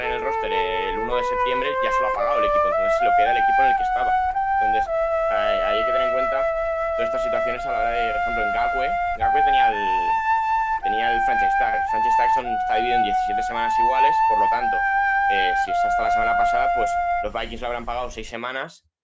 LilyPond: \new Staff \with { instrumentName = "flute" } { \time 4/4 \tempo 4 = 111 a'2 b'4 c''4 | d''4 e''8 f''8 g''4 fis''4 | g''4 e''2.~ | e''2 f''2~ |
f''4 g''4 a''2 | g''2 a''4 fis''4~ | fis''4 a''2 g''4~ | g''4 f''2. | }